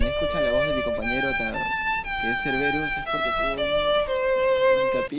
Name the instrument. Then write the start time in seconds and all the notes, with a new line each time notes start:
violin
0.00 D5
1.01 G5
1.53 A5
2.04 G5
3.05 E5
3.57 D5
4.06 C5